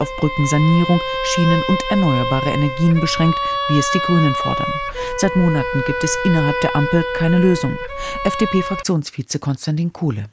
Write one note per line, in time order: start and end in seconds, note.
0.00 2.94 C5
2.94 4.91 C#5
4.94 7.88 B4
7.88 8.83 C#5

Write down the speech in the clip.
auf Brückensanierung, Schienen und erneuerbare Energien beschränkt, wie es die Grünen fordern. Seit Monaten gibt es innerhalb der Ampel keine Lösung. FDP-Fraktionsvize Konstantin Kuhle.